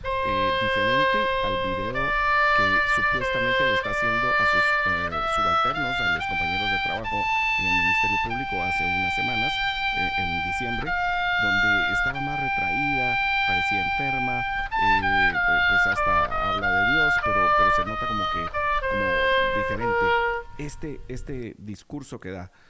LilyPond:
\new Staff \with { instrumentName = "oboe" } { \time 4/4 \tempo 4 = 94 c''2. d''4~ | d''4 c''4 d''2 | e''4 f''8. g''4~ g''16 a''4~ | a''4 g''2.~ |
g''4 f''2 g''4~ | g''2. a''8 g''8 | f''4 d''8 dis''8 f''4 d''4 | dis''4 d''8 c''4. ais'4 | }